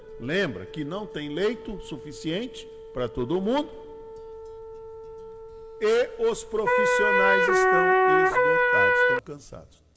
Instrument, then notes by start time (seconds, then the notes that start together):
trumpet
0.00 A4
6.65 B4
7.48 F#4
8.34 B4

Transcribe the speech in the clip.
lembra que não tem leito suficiente para todo mundo, e os profissionais estão esgotados, estão cansados.